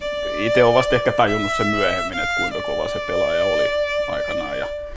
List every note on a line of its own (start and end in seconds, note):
0.00 1.27 D5
1.27 2.11 E5
2.12 2.50 F5
2.50 4.93 D5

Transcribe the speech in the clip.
itse olen vasta ehkä tajunnut sen myöhemmin, että kuinka kova se pelaaja oli aikanaan ja,